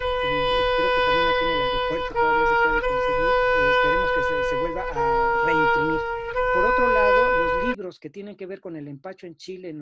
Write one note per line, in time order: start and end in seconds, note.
0.00 2.10 B4
2.14 2.82 A#4
2.82 4.93 B4
4.95 6.34 A#4
6.34 7.75 B4